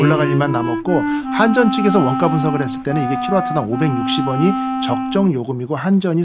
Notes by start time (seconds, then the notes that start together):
0.00 F4
0.41 E4
0.84 D4
1.21 C4
2.86 B3
3.68 C4